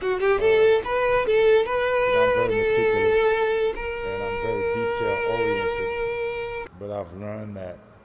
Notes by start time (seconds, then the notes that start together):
0.01 F#4
0.20 G4
0.40 A4
0.84 B4
1.26 A4
1.65 B4
2.48 A4
3.75 A#4